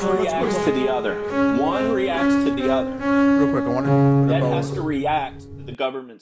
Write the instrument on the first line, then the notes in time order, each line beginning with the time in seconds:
double bass
0.00 F#3
0.45 G#3
1.30 C#4
1.71 C4
2.15 C#4
2.58 C4
2.99 C#4
3.85 C#3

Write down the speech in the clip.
let's, let's reacts move to the other. One reacts to the other. real quick, I want to The put a bow. has to react to the government